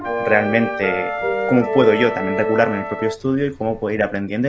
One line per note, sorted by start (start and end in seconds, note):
0.00 0.80 A#3
0.00 0.39 F4
0.00 3.19 D5
0.00 0.83 G5
0.40 0.80 G4
0.80 1.19 A3
0.80 1.20 A4
0.80 1.62 F5
1.20 1.60 G3
1.20 1.60 A#4
1.60 3.18 A3
1.60 3.18 A4
1.60 3.19 E5